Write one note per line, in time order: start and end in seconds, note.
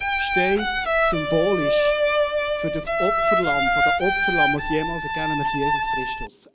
0.00 0.56 G5
0.58 0.85 F#5
0.85 1.12 E5
1.12 2.84 D5
2.86 3.43 E5
3.43 4.00 F5
4.00 4.57 G5
4.57 6.27 A5